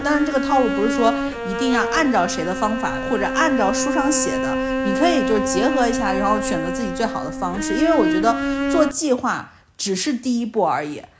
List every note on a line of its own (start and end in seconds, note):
0.00 1.31 C#4
1.31 2.00 A#3
2.02 7.54 C4
7.55 8.24 D#4
8.24 8.91 C#4